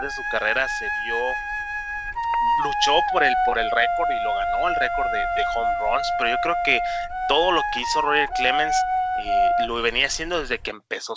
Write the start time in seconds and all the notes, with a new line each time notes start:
0.00 G#5
2.15 A#5
2.61 G#5
3.08 F#5
3.56 F5
7.09 F#5
7.31 G#5
7.81 A#5
8.04 G#5
8.29 F#5
9.23 F5